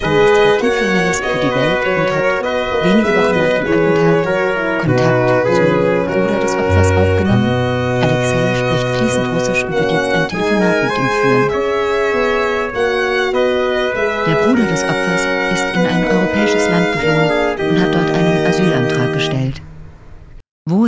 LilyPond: <<
  \new Staff \with { instrumentName = "violin" } { \time 4/4 \tempo 4 = 99 dis''4 fis''4 dis''4 cis''4 | dis''4 e''8 dis''8 cis''2 | b'2 ais'2 | dis''1 |
fis''4 gis''2 e''4~ | e''4 fis''4 dis''4 e''4 | fis''2. f''4~ | f''4 dis''2. | }
  \new Staff \with { instrumentName = "trumpet" } { \time 4/4 b'4 cis''4. b'4 ais'8 | b'2. ais'4 | fis'4 gis'4 fis'2~ | fis'1~ |
fis'4 gis'8 ais'8 c''4 cis''4~ | cis''2 b'2 | ais'2 b'2 | ais'8 gis'8 g'2. | }
  \new Staff \with { instrumentName = "horn" } { \time 4/4 gis'4 fis'2.~ | fis'4 b4 gis'4 fis'8 e'8 | dis'4 cis'2. | b1 |
cis'4 dis'4 gis'2~ | gis'4 fis'2 gis'4 | cis'2 dis'2 | d'4 ais2. | }
  \new Staff \with { instrumentName = "tuba" } { \time 4/4 gis4 ais4 b4 fis4 | b8 ais8 gis8 fis8 e4 fis4 | b,4 f4 fis4 fis,4 | b,2. b4 |
ais4 gis2 cis'4 | b4 ais4 b4 gis4 | fis2 b8 ais8 gis4 | ais4 dis2. | }
>>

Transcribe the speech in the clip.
Investigativjournalist für die Welt und hat wenige Wochen nach dem Attentat Kontakt zum Bruder des Opfers aufgenommen. Alexei spricht fließend Russisch und wird jetzt ein Telefonat mit ihm führen. Der Bruder des Opfers ist in ein europäisches Land geflohen und hat dort einen Asylantrag gestellt. Wo